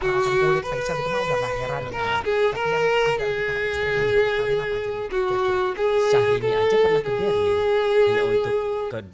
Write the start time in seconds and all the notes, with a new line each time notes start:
0.01 F#4
0.62 B4
1.91 A#4
2.24 G#4
2.55 A#4
3.18 G#4
5.11 F#4
5.76 G#4
6.41 A4
7.03 G#4